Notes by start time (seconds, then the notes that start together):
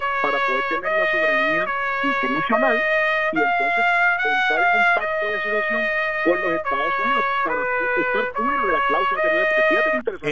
0.00 C#5
0.84 D#5
1.66 C#5
2.51 D#5
3.35 F5
4.18 F#5
4.57 F5
5.00 D#5
6.64 C#5
7.48 B4
8.34 C#5
9.16 D#5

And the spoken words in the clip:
para poder tener la soberanía internacional y entonces entrar en un pacto de asociación con los Estados Unidos para estar fuera de la cláusula territorial. Porque fíjate que interesante.